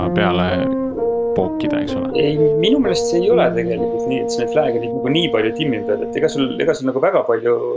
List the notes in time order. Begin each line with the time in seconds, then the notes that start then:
0.00 F3
0.48 C4
0.96 A#3
1.41 D#4
1.63 D4
1.87 C4
2.11 A#3
2.34 A3
2.83 A#3
3.29 F3
3.76 A#3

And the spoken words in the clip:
peale pookida, eks ole. ei, minu meelest see ei ole tegelikult nii, et sa neid flag'e nüüd nagu nii palju timmima pead, et ega sul, ega sul nagu väga palju